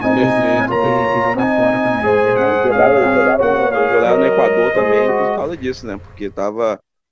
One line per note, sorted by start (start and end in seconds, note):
0.00 0.69 C4
0.00 0.67 D#4
0.00 0.67 D#5
0.00 0.68 G#5
0.67 1.34 A#3
0.67 1.34 F4
0.67 1.35 C#5
0.67 1.37 A#5
1.34 2.01 C4
1.34 2.02 D#4
1.34 2.04 D#5
1.34 2.36 G#5
2.02 2.70 G#3
2.02 3.37 G#4
2.02 2.71 C5
2.36 2.70 F#5
2.71 3.03 C#4
2.71 4.72 C#5
2.71 3.38 F5
3.03 3.36 C4
3.38 4.03 A#3
3.38 3.72 F#4
3.38 3.71 F#5
3.71 4.06 G#4
3.71 4.05 F5
4.03 4.70 F#3
4.03 4.74 A#4
4.03 5.43 D#5
4.72 5.42 G#3
4.72 5.07 G#4
4.72 5.39 C5
5.07 5.41 F#4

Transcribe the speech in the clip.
Grupo, perfeito, tiveram que, que, jogar fora também, é verdade. jogaram, jogaram, no, jogaram, no, Equador também por causa disso, né? Porque tava